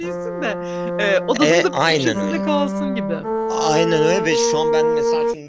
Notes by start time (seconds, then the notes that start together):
0.02 F3
2.12 G3
3.22 A3
4.29 A#3